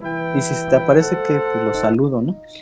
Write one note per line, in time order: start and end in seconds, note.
0.00 0.98 E3
0.00 0.97 E4
0.00 0.99 B4
0.00 0.97 G5
0.97 1.95 A3
0.97 1.94 A4
0.97 1.95 C5
0.97 1.94 F#5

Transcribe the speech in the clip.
y si se te aparece que, pues lo saludo, ¿no?